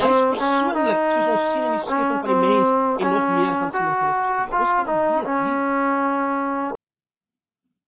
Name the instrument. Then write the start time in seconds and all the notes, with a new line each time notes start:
trombone
0.00 C4
0.39 C#4
0.73 D#4
1.88 C#4
2.25 C4
3.01 C#4
3.73 F#4
4.51 F4
4.86 D#4
5.24 C#4